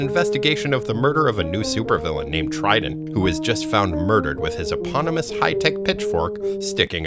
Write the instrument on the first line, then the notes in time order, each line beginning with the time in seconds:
tuba
0.00 G#3
0.92 C#3
1.36 C#4
1.61 C4
1.85 A#3
2.29 D#3
3.21 D#4
3.91 D4
4.11 C4
4.38 A#3
4.60 G#3
4.79 F3
5.02 A#3
5.27 G#3
5.50 G3
5.95 G#3
6.39 G3